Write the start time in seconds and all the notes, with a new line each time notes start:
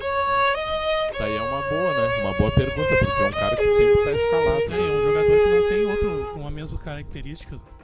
0.00 C#5
0.54 D#5
1.13 C#5
2.77 C5
3.04 C#5
3.32 D#5
3.58 G#4
4.12 A#4
4.71 G#4